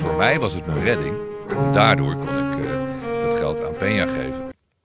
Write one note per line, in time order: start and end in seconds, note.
0.00 0.75 D#3
0.77 1.52 G#3
1.53 2.25 C#3
2.25 2.62 C#4
2.65 3.01 C4
3.01 3.76 A#3
3.76 4.51 C4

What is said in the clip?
voor mij was het mijn redding. Want daardoor kon ik uh, dat geld aan Peña geven.